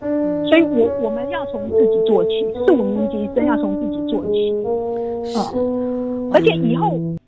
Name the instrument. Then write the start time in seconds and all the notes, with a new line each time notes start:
tuba
0.01 D4
0.83 C#4
1.70 A3
2.54 B3
2.95 C#4
3.38 D4
4.23 G#3
4.64 A#3
5.52 B3
6.35 E3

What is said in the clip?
嗯，所以我我们要从自己做起，四五年级生要从自己做起。是。呃而且以后，